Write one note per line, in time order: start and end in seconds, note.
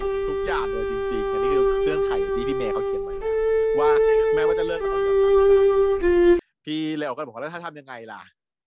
0.00 3.20 G4
3.21 4.80 A4
4.80 6.00 G4
6.01 6.39 F4